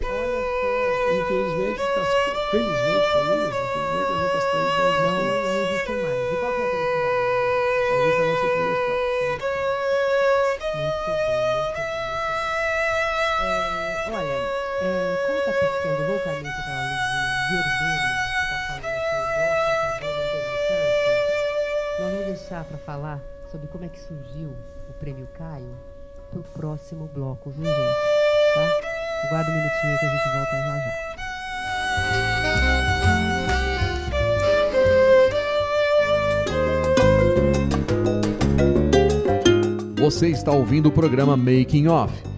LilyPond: \new Staff \with { instrumentName = "violin" } { \time 4/4 \tempo 4 = 51 b'4. cis''8 d''4 cis''4~ | cis''4 b'2. | cis''4 dis''4 e''2 | cis''2 fis''2 |
e''4 d''2 cis''4~ | cis''2.~ cis''8 d''8~ | d''8 e''2 fis''4.~ | fis''4 d''8 c''8 d''4 c''4 | }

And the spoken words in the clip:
Olha só. Infelizmente, das- felizmente para mim, mas infelizmente as outras três não existem Não, mais. não existem mais. E qual que é a velocidade da revista? A revista nossa é trimestral. Trimestral. Muito bom, muito bom, muito bom. É, olha, é, como tá piscando loucamente aquela luzinha vermelha que tá falando assim, o bloco acabou, não tem mais chance? Nós vamos deixar para falar sobre como é que surgiu o Prêmio Caio pro próximo bloco, viu, gente? Tá? Aguarda um minutinho que a gente volta já já. Você está ouvindo o programa Making Off,